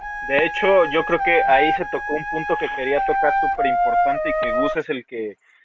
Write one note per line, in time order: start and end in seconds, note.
0.00 1.19 G#5
1.19 1.78 G5
1.79 2.96 G#5
2.96 3.55 G5
3.56 4.14 F5
4.14 4.73 D#5